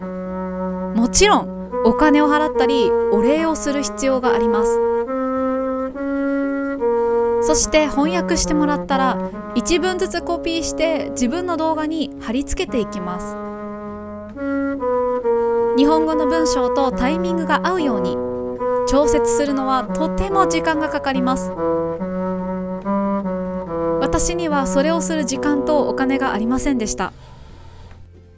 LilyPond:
\new Staff \with { instrumentName = "bassoon" } { \time 4/4 \tempo 4 = 71 fis2 b4 ais4 | gis4 ais4 c'4 cis'4 | ais4 gis8 fis8 f8 fis8 gis4 | cis2. gis4~ |
gis4 cis'8 b8 ais4 b4 | fis4 b,4 b8 ais8 gis8 fis8 | e8 cis8 fis8 e8 fis4 g8 fis8 | e4 fis4 b,2 | }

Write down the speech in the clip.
もちろんお金を払ったりお礼をする必要があります。そして翻訳してもらったら 1文ずつコピーして自分の動画に貼り付けていきます。日本語の文章とタイミングが合うように調節するのはとても時間がかかります。私にはそれをする時間とお金がありませんでした。